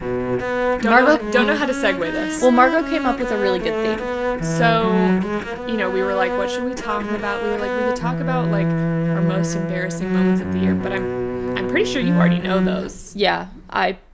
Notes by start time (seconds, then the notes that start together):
0.00 B2
0.40 B3
0.81 A#3
1.19 G#3
1.60 C#4
2.01 D#4
2.40 E4
2.79 C#4
3.21 B3
3.60 A3
3.99 B3
4.39 E3
4.82 F#3
5.22 G#3
5.42 A#3
5.56 B3
6.80 A#3
7.01 G#3
7.19 A#3
7.59 B3
8.01 E3
9.99 F#3
10.42 F#2
10.80 B2
12.00 F3
12.42 F#3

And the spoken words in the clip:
don't know, don't know how to segue this. well margot came up with a really good theme so, you know, we were like, what should we talk about? We were like, we could talk about like our most embarrassing moments of the year, but I'm I'm pretty sure you already know those. yeah i